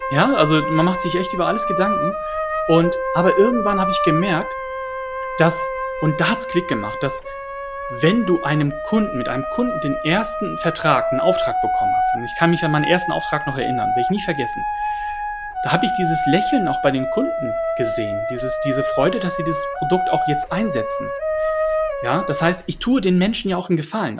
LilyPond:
\new Staff \with { instrumentName = "flute" } { \time 4/4 \tempo 4 = 85 c''2 d''4 dis''4 | c''4 d''4 c''2~ | c''2~ c''16 cis''4.~ cis''16~ | cis''16 dis''2. e''8.~ |
e''16 fis''4 gis''2 fis''8. | gis''2 fis''2 | e''2 dis''4 cis''4 | fis''4 cis''4 dis''4 cis''4 | }